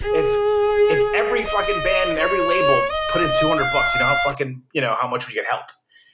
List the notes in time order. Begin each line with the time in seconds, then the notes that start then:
0.02 G#4
1.44 D#5
2.18 C#5
2.89 D#5
3.58 F5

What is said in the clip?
If if every fucking band and every label put in two hundred bucks, you know how fucking you know how much we could help.